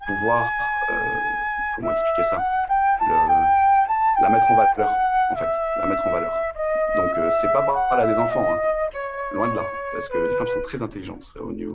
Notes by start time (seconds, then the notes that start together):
0.00 G#5
1.82 E5
2.36 F#5
2.68 G5
2.99 A5
3.27 G5
3.87 A5
4.15 G5
4.76 F#5
5.34 E5
6.54 D#5
7.12 E5
7.73 F#5
8.02 E5
8.30 D#5
8.93 C#5
10.09 B4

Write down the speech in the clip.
pouvoir, euh, comment expliquer ça, la mettre en valeur, en fait, la mettre en valeur. Donc, euh, c'est pas par là des enfants, hein. loin de là, parce que les femmes sont très intelligentes, au niveau,